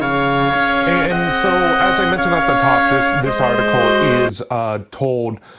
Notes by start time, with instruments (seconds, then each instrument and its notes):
0.00 cello C#3, clarinet G#4 F5, oboe C#5
0.54 cello C#4
1.08 cello C4, oboe D#5, clarinet F#5
2.14 cello C#4, oboe C#5, clarinet F5
3.24 cello G#3, oboe C5, clarinet D#5
3.76 clarinet F#4